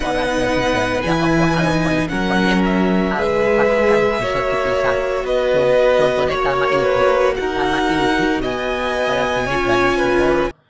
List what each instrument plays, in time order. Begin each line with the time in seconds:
0.00 cello B3, viola D#4, violin B4 F#5
1.02 cello E3, viola E4, violin G#5
1.57 viola D#4
2.08 cello F#3, viola C#4, violin A#4 F#5
2.64 violin E5
3.16 cello G#3, viola G#4, violin B4
4.20 cello A#3, viola F#4, violin C#5
5.24 cello B3, violin B4 D#5
6.29 cello A#3, violin C#5
6.82 violin B4
7.36 cello D#4, violin A#4 F#5
8.41 cello B3, violin D#5 G#5
9.45 cello C#4, viola F4, violin C#5
9.97 violin B4